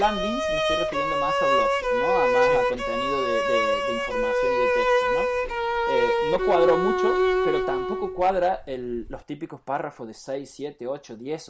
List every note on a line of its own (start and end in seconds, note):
0.00 0.91 D#5
0.92 1.82 C#5
1.82 2.73 B4
2.78 4.10 C#5
4.10 5.46 B4
5.49 6.38 A#4
6.38 8.19 F#4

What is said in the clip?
landings, me estoy refiriendo más a blogs, ¿no? A más a contenido de, de, información y de texto, ¿no? Eh, no cuadró mucho, pero tampoco cuadra los típicos párrafos de 6, 7, 8, 10